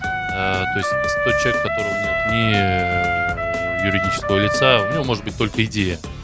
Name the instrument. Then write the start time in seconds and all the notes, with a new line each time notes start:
trumpet
0.00 F#5
0.82 D5
1.66 E5
2.50 F5
3.36 E5
4.22 D5